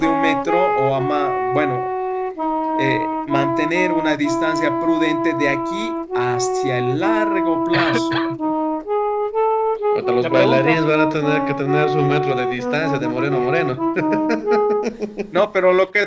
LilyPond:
\new Staff \with { instrumentName = "saxophone" } { \time 4/4 \tempo 4 = 129 cis'4 gis'4 fis'2~ | fis'4 dis'2 e'4 | dis'4 e'2.~ | e'4 fis'2 e'4~ |
e'2 dis'4 gis'4 | a'4 gis'8 fis'8 e'4. dis'8 | cis'4 fis'2 b8 cis'8 | dis'16 e'16 fis'4 e'8 dis'4 gis'4 | }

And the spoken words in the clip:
de un metro o a más, bueno, eh, mantener una distancia prudente de aquí hacia el largo plazo. Hasta los bailarines van a tener que tener su metro de distancia de moreno a moreno. No, pero lo que